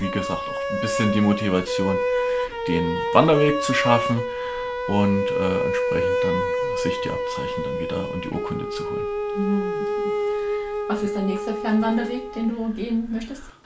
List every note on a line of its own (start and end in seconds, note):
0.00 1.66 C#5
1.66 2.49 B4
2.50 3.33 A#4
3.33 4.16 C#5
4.16 8.32 B4
8.33 12.50 G#4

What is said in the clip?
wie gesagt, auch ein bisschen die Motivation, den Wanderweg zu schaffen und äh, entsprechend dann sich die Abzeichen dann wieder und die Urkunde zu holen. Was ist dein nächster Fernwanderweg, den du gehen möchtest?